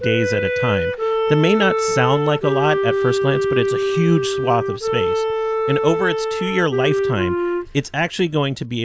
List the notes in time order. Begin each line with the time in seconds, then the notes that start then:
0.00 B4
0.97 A4
2.41 G4
4.80 A4
6.69 G4
7.15 F4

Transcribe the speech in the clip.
days at a time. That may not sound like a lot at first glance, but it's a huge swath of space. And over its two year lifetime, it's actually going to be